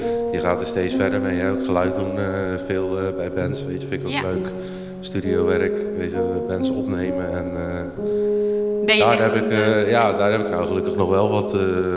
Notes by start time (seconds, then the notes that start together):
0.00 A#3
0.90 C4
1.83 C#4
3.40 C#3
4.33 F#3
5.23 G#3
6.13 A#3
6.58 C4
7.05 C#4
7.97 G#3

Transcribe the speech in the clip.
je gaat er steeds verder mee. Hè? Ook geluid doen, eh, veel bij bands, weet je, vind ik ook Ja. leuk. Studiowerk, weet je, bands opnemen. En Ben je daar, echt heb ik, ja, daar heb ik nou gelukkig nog wel wat,